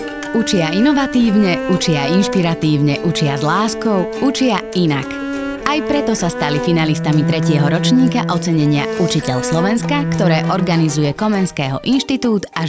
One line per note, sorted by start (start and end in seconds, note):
0.00 1.20 D4
1.26 1.81 C4
1.81 2.41 B3
2.45 5.00 A3
5.00 5.59 C#4
5.59 6.19 A3
6.20 6.80 B3
6.80 8.59 E3
8.59 9.19 A3
9.20 9.78 B3
9.78 10.98 E3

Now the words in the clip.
Učia inovatívne, učia inšpiratívne, učia s láskou, učia inak. Aj preto sa stali finalistami tretieho ročníka ocenenia Učiteľ Slovenska, ktoré organizuje Komenského inštitút a